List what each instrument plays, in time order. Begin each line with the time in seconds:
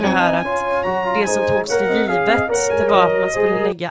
0.00 tuba C4, trombone D#4, horn D#5, trumpet G#5
0.41 tuba C#4, trombone F4, horn C#5
0.83 tuba F#3, trombone F#4, trumpet A#5
1.05 trombone F4
1.22 tuba G#3, trombone D#4, horn C5, trumpet G#5
1.65 tuba A#3, trombone A#4, horn C#5, trumpet F#5
1.86 tuba C4, horn D#5
2.07 tuba C#4, trombone G#4, horn F5, trumpet F5
2.26 tuba C4, horn D#5
2.48 tuba A#3, trombone A#4, horn C#5, trumpet F#5
2.70 tuba G#3, trumpet G#5
2.88 tuba F#3, trumpet D#5
3.32 tuba G#3, trombone G#4, horn C5
3.51 horn A#4